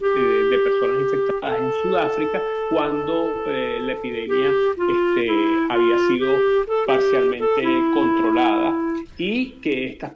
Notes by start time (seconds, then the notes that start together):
0.00 G4
1.42 A4
4.27 G4
4.76 F4
5.25 E4
5.71 F4
6.18 G4
6.66 A4
6.86 G4
7.39 A4
7.62 E4